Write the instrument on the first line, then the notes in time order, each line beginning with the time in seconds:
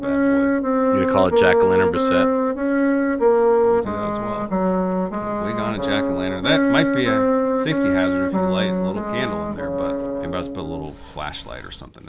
bassoon
0.00 C#4
0.62 C4
1.30 A#3
1.92 C4
2.54 C#4
3.19 A#3
3.84 G#3
4.49 F#3
5.10 G#3
5.75 C#3
6.41 C#4
7.04 C4
7.68 C#4
8.32 F#3
8.93 G#3
9.55 C#3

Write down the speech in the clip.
bad boy. You're going to call it Jack o' Lantern Bassett? I will do that as well. Put a wig on a jack o' lantern. That might be a safety hazard if you light a little candle in there, but maybe I'll just put a little flashlight or something